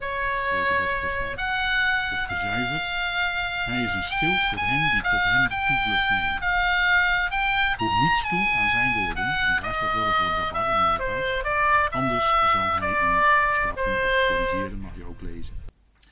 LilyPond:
\new Staff \with { instrumentName = "oboe" } { \time 4/4 \tempo 4 = 131 cis''2. fis''4~ | fis''4 f''2.~ | f''4 g''4 gis''4 f''4 | g''2 f''2 |
g''4 ais''4 gis''2 | fis''4 dis''2 e''4 | c''4 d''4 e''2 | d''2 c''2 | }